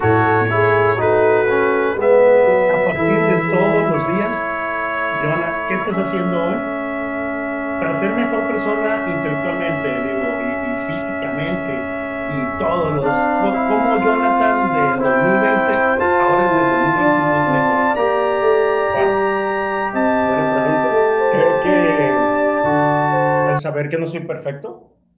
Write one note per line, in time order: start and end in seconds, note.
0.00 1.00 A2
0.00 0.47 F#4
0.00 0.48 A4
0.00 1.00 C#5
0.50 0.97 E4
0.50 0.95 G#4
0.95 1.95 A3
0.95 1.46 D#4
0.95 1.93 F#4
0.95 1.99 B4
1.49 1.97 C#4
1.95 2.44 G#3
1.95 2.94 B3
1.95 2.93 B4
1.95 3.93 E5
2.44 2.93 F#3
2.94 3.93 E3
2.94 5.89 E4
2.94 3.44 A4
3.44 3.91 G#4
3.91 13.01 A3
3.91 14.96 A4
3.91 5.90 C#5
5.90 13.02 C#4
5.90 13.03 E5
13.01 15.96 C4
13.01 13.51 D4
13.01 15.01 F5
13.53 14.00 E4
14.00 14.98 F4
14.96 15.98 E4
14.96 16.93 C5
15.03 15.99 G5
15.99 17.96 F4
15.99 16.46 F4
15.99 17.95 A5
16.46 16.95 E4
16.96 17.45 D4
16.96 19.91 D5
17.46 17.95 C4
17.95 18.41 A#3
17.95 22.64 G4
17.95 19.92 A#5
18.41 18.90 A3
18.95 19.93 G3
19.92 20.89 C4
19.92 21.15 D#5
19.92 23.59 A5
20.89 21.63 A3
21.17 21.65 C5
21.64 22.62 D4
21.64 23.11 D5
22.63 23.59 D3
22.63 23.59 F#4
23.11 23.59 C5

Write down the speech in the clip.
mejor persona? A partir de todos los días, Jonah, ¿qué estás haciendo hoy? Para ser mejor persona intelectualmente, digo, y, y físicamente, y todos los, ¿cómo Jonathan del 2020 ahora el del 2021 es mejor? Wow, buena pregunta. Creo que al saber que no soy perfecto,